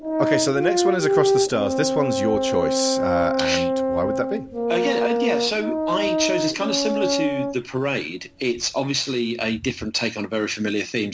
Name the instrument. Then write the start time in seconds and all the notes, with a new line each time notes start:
horn
0.00 D#4
0.51 F4
0.98 G4
1.51 C4
4.52 A#3
5.54 D#4
6.56 C#4